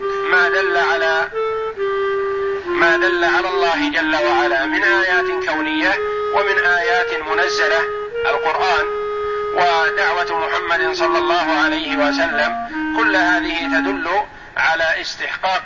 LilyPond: \new Staff \with { instrumentName = "clarinet" } { \time 4/4 \tempo 4 = 137 g'2. a'4 | g'2 f'2 | g'8 d'8 dis'8 f'4 dis'8 f'8 fis'8~ | fis'8 dis'4 gis'2 ais'8~ |
ais'8 gis'2 ais'4 gis'8~ | gis'1~ | gis'8 fis'8 f'4 dis'4 cis'4 | ais4 dis'2 cis'4 | }